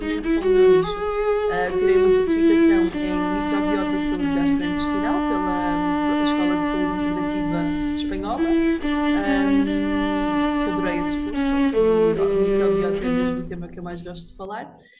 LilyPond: \new Staff \with { instrumentName = "viola" } { \time 4/4 \tempo 4 = 143 dis'8 e'8 fis'4 gis'2 | fis'4. e'4. d'4~ | d'2 cis'4 d'4~ | d'1~ |
d'1 | e'4 d'4 cis'4 d'4~ | d'2. cis'4 | a4 g2 b4 | }